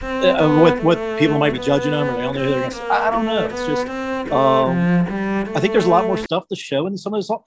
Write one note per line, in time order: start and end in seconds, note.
0.01 0.39 C4
0.39 0.78 B3
0.78 1.55 A3
1.55 2.33 B3
2.36 2.72 C4
2.72 3.11 A#3
3.15 3.50 A3
3.50 3.86 B3
3.86 4.25 C4
4.29 4.66 A3
4.66 5.05 F3
5.09 5.45 G3
5.45 6.23 A3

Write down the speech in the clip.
uh, what what people might be judging them, or they don't know who they're going to say. I don't know. It's just um, I think there's a lot more stuff to show in some of this.